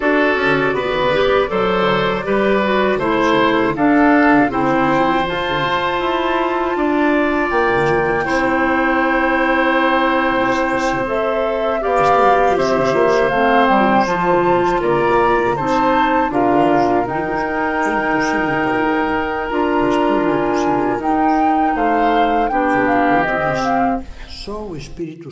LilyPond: <<
  \new Staff \with { instrumentName = "flute" } { \time 4/4 \tempo 4 = 80 d''1 | c''4 f''4 g''4 a''4~ | a''2 g''2~ | g''2~ g''8. e''4 f''16~ |
f''8. e''4 f''8 g''8 a''4 ais''16~ | ais''8. a''4 f''4 g''4~ g''16~ | g''2 ais''4 gis''4 | g''4 f''4 g''8 f''8 dis''8 f''8 | }
  \new Staff \with { instrumentName = "oboe" } { \time 4/4 a'4 b'4 c''4 b'4 | c''4 a'4 c''2~ | c''4 d''2 c''4~ | c''2.~ c''8. d''16~ |
d''8. c''2. d''16~ | d''8. c''4 ais'2~ ais'16~ | ais'1~ | ais'4 c''4 g'2 | }
  \new Staff \with { instrumentName = "clarinet" } { \time 4/4 fis'4. g'8 a'4 g'8 fis'8 | e'4 d'4 e'4 f'4~ | f'2. e'4~ | e'2~ e'8. a'4 g'16~ |
g'4.~ g'16 c'4 f'4~ f'16~ | f'8. dis'4 f'4 dis'4~ dis'16~ | dis'2 f'2 | dis'2 d'4 c'4 | }
  \new Staff \with { instrumentName = "bassoon" } { \time 4/4 d'8 cis'8 b4 fis4 g4 | a4 d'4 c'4 f'4 | e'4 d'4 ais4 c'4~ | c'2.~ c'8. b16~ |
b8. c'8 ais8 a8 g8 f4 ais16~ | ais8. c'4 d'4 dis'4~ dis'16~ | dis'2 d'2 | dis'4 a4 b4 c'4 | }
>>